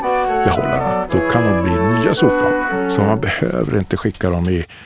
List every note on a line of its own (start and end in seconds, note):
0.00 0.27 B3
0.00 0.54 F#4
0.00 0.27 D5
0.00 0.54 F#5
0.27 0.53 A3
0.27 0.54 C#5
0.54 0.81 G#3
0.54 1.08 B3
0.54 0.78 B4
0.54 0.79 E5
0.78 1.07 F#3
0.78 1.05 A4
0.78 1.06 D5
1.07 1.60 E3
1.07 2.15 E4
1.07 1.62 G#4
1.07 1.35 C#5
1.35 1.60 D5
1.60 2.17 A3
1.60 2.15 A4
1.60 2.14 C#5
2.15 2.70 B3
2.15 2.67 D4
2.15 3.22 F#4
2.15 2.69 B4
2.67 3.23 F#3
2.67 3.20 C#4
2.67 3.22 A4